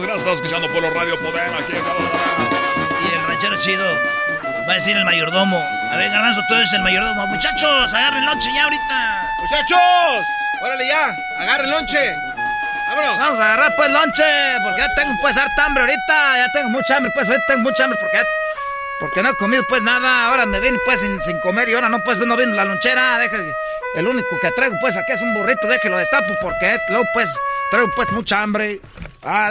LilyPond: \new Staff \with { instrumentName = "trumpet" } { \time 4/4 \tempo 4 = 68 b'2 cis''2 | d''4 e''4 fis''2~ | fis''4 a''2 gis''4 | fis''2 gis''4 e''4 |
fis''4 gis''4 fis''4 e''4 | dis''4 cis''2 b'4 | dis''2. b'4 | e''4 dis''4 e''4 cis''4 | }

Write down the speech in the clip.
Gracias, estás escuchando Polo Radio Poder aquí en. Y el ranchero chido va a decir el mayordomo. A ver, Garbanzo, tú eres el mayordomo. Muchachos, agarren lonche ya ahorita. Muchachos, órale ya, agarre el lonche. Vámonos. Vamos a agarrar pues lonche, porque ya tengo pues harta hambre ahorita. Ya tengo mucha hambre, pues ahorita tengo mucha hambre porque ya- Porque no he comido pues nada, ahora me vine pues sin, sin comer y ahora no pues no vino la lonchera, deja el único que traigo pues aquí es un burrito, déjelo destapo porque luego pues traigo pues mucha hambre. Ah,